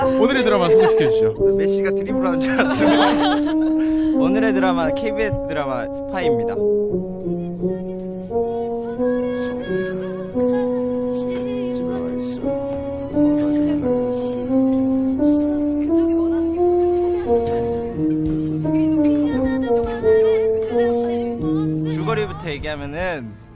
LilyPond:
\new Staff \with { instrumentName = "tuba" } { \time 4/4 \tempo 4 = 87 c'8 b8 a4 g4 c'4 | d'4 dis'4 c'4 cis'4~ | cis'4 ais8 gis8 fis8 f8 fis4 | ais4 b4 fis4 b4~ |
b2 cis'4 d'4 | b4 c'4 d'4 e'4 | f'4 ais4 dis4 dis'8 d'8 | c'8 ais8 a4 ais4 dis4 | }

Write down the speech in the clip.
오늘의 드라마 소개시켜 주시죠. 나 메시가 드리블하는 줄 알았어요. 오늘의 드라마는 KBS 드라마 스파이입니다. 집에 가 있어. 금방 다시 만나게 될 거야. 그쪽이 원하는 게 우리 가족 여기 빨리 줄거리부터 얘기하면은